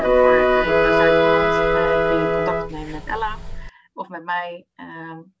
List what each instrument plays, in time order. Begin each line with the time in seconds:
0.00 bassoon B3, clarinet F#4, oboe B4, flute D#5
0.64 bassoon E3, clarinet G#4, flute E5